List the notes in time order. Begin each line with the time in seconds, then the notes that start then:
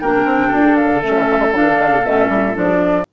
0.00 A#3 D4 A#4 G5
0.24 C4
0.47 D4 A4
0.75 F5
1.01 A3 C#4 E5
1.52 D4 F5
2.05 A3 C#4 E5
2.28 G3
2.53 F3 D4 D5